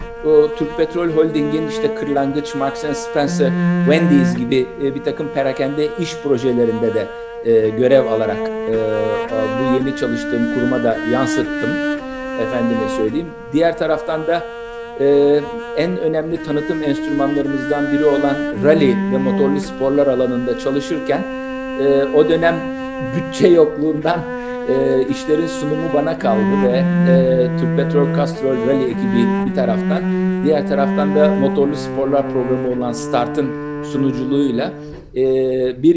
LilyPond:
\new Staff \with { instrumentName = "cello" } { \time 4/4 \tempo 4 = 55 ais4 a4 ais4 f4 | ais2. a4 | ais8 c'8 d'4 dis'8 d'8 c'4 | ais2. dis'4 |
d'4 g4 c'2~ | c'2 b4 c'4 | g8 f8 e4 a8 g8 fis4 | g4 c4 d2 | }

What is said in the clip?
o Türk Petrol Holding'in işte Kırlangıç, Marks Spencer, Wendy's gibi e, bir takım perakende iş projelerinde de e, görev alarak e, bu yeni çalıştığım kuruma da yansıttım. Efendime söyleyeyim. Diğer taraftan da e, en önemli tanıtım enstrümanlarımızdan biri olan rally ve motorlu sporlar alanında çalışırken e, o dönem bütçe yokluğundan e, işlerin sunumu bana kaldı ve e, Türk Petrol Castrol Rally ekibi bir taraftan, diğer taraftan da motorlu sporlar programı olan Start'ın sunuculuğuyla e, bir